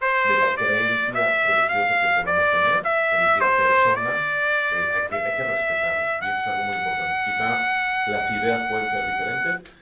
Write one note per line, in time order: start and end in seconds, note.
0.01 0.56 C5
0.56 1.13 D5
1.13 1.68 E5
1.68 2.25 F5
2.26 2.82 D5
2.84 3.40 E5
3.40 3.95 C5
3.95 5.08 D5
5.11 6.21 E5
6.21 9.60 F#5